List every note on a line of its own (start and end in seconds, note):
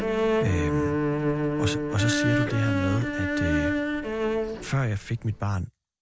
0.00 0.45 A3
0.45 1.97 D3
1.97 2.48 D4
2.50 3.00 C#4
3.01 4.03 D4
4.03 4.54 A3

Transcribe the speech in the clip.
Øhm, og, så, og så siger du det her med, at øh, før jeg fik mit barn,